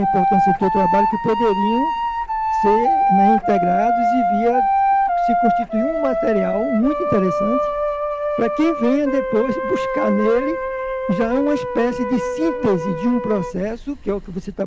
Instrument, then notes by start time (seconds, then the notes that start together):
flute
0.00 G5
0.60 A5
1.12 A#5
2.27 A5
2.83 G5
3.42 F5
4.51 G5
5.08 F5
5.69 E5
6.81 D5
9.04 C5
11.28 B4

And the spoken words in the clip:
importância do teu trabalho que poderiam ser né, integrados e via se constituir um material muito interessante para quem venha depois buscar nele já uma espécie de síntese de um processo, que é o que você está